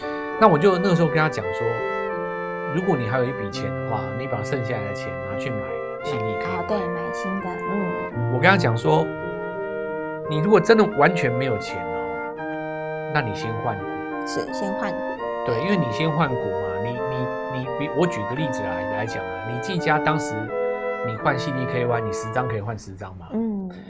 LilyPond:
<<
  \new Staff \with { instrumentName = "trumpet" } { \time 4/4 \tempo 4 = 85 d''2 e''4 d''4~ | d''4 e''2.~ | e''8 f''4 d''4 c''4 ais'8~ | ais'2~ ais'8 c''4 f''8~ |
f''4. g''2~ g''8~ | g''8 a''4 ais''2~ ais''8 | a''4 ais''4 a''4 g''4 | fis''4 e''4 d''4 cis''4 | }
  \new Staff \with { instrumentName = "horn" } { \time 4/4 a'4 b'4 c''2 | b'4 c''2.~ | c''4. ais'4 a'4 f'8~ | f'8 g'8 gis'8 ais'4. gis'8 c''8~ |
c''8 ais'2.~ ais'8~ | ais'8 c''4 d''4. dis''4~ | dis''4 d''4 c''4 ais'8 a'8~ | a'4 b'4 a'8 gis'8 a'4 | }
  \new Staff \with { instrumentName = "trombone" } { \time 4/4 fis'4. g'8 a'2 | g'1~ | g'8 f'2~ f'8 dis'8 d'8~ | d'8 dis'2.~ dis'8 |
c'8 d'4 dis'4. f'8 g'8 | f'8 dis'4 f'4. ais4 | c'4 g'8 f'8 dis'4 e'4 | d'4 b4 e'2 | }
  \new Staff \with { instrumentName = "tuba" } { \time 4/4 d'8 cis'8 b4 a8 g8 f4 | g4 c2~ c8 c'8 | ais8 a4 ais4 f4 ais,8~ | ais,8 dis8 f8 g8 dis8 gis4 a8~ |
a8 ais4 dis2 dis'8 | d'8 c'4 ais4 gis8 g4 | a4 ais4 c'4 cis'4 | d'4 gis4 e4 a4 | }
>>